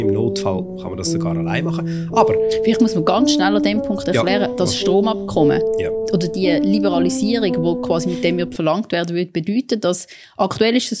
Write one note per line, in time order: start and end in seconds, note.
0.00 0.52 G3
0.52 1.03 F#3
1.03 2.10 E3
2.12 3.17 A3
3.17 3.71 D4
3.74 4.27 C#4
4.27 4.80 B3
4.80 5.33 G3
5.36 6.42 A3
6.42 6.93 D4
6.93 7.46 C4
7.46 8.53 B3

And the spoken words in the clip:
Im Notfall kann man das sogar allein machen. Aber... Vielleicht muss man ganz schnell an dem Punkt erklären, ja, das Stromabkommen ja. oder die Liberalisierung, die quasi mit dem verlangt werden würde, bedeutet, dass aktuell ist es